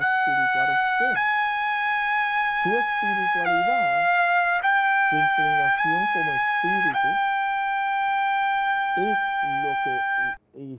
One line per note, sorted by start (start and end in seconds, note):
0.00 1.15 F#5
1.15 3.45 G#5
3.45 4.60 F5
4.62 5.77 G5
5.77 6.92 G#5
6.93 10.37 G5